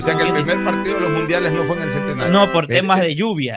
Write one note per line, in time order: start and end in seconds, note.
0.00 0.19 E3
0.00 0.42 G3
0.00 0.41 B3
0.00 0.46 E4
0.22 0.43 F#3
0.42 0.86 G3
0.42 0.84 B3
0.42 0.86 E4
0.42 0.85 B4
0.84 1.26 A3
0.84 1.27 E4
0.84 1.29 A4
0.84 1.28 C5
1.26 1.70 B3
1.26 1.72 D4
1.26 1.72 G4
1.26 2.15 D5
1.72 2.18 G3
1.72 2.59 G4
1.72 2.15 B4
2.16 2.59 C4
2.16 2.59 C5
2.16 2.59 E5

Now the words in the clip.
O sea que el dice. primer partido de los mundiales no fue en el centenario. No, por Mire, temas de lluvia.